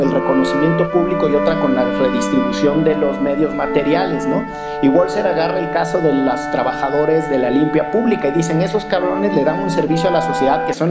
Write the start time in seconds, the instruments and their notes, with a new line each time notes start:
0.00 bassoon F3, clarinet F4, oboe A4, flute D5
0.88 bassoon G3, clarinet D4, oboe B4
2.68 flute E5
3.58 bassoon A3, clarinet C#4, oboe A4
4.46 bassoon D3, clarinet D4, flute F#5
8.95 bassoon D4, flute A5
9.39 bassoon C#4
9.86 bassoon B3, oboe B4, flute G5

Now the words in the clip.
el reconocimiento público y otra con la redistribución de los medios materiales, ¿no? Y Walzer agarra el caso de los trabajadores de la limpia pública y dicen, esos cabrones le dan un servicio a la sociedad que son